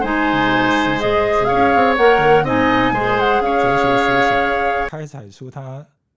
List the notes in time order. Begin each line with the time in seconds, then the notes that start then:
0.00 G#3 D#4 C5 G#5
0.99 G#4 D#5
1.45 C#4 C#5 F5
1.75 C4
1.96 A#3 A#4 F#5
2.42 C4 D#4 D#5 G#5
2.91 G#3 G#4 C5
3.19 F#5
3.40 C#4 C#5 F5